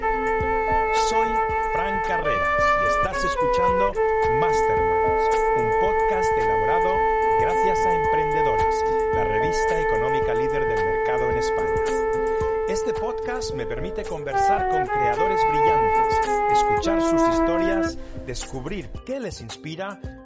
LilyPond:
\new Staff \with { instrumentName = "flute" } { \time 4/4 \tempo 4 = 107 a'1 | d''4. cis''8 b'4 a'4~ | a'1~ | a'1~ |
a'1~ | a'1~ | a'4. g'8 fis'8 gis'8 a'4~ | a'4 gis'4 e'2 | }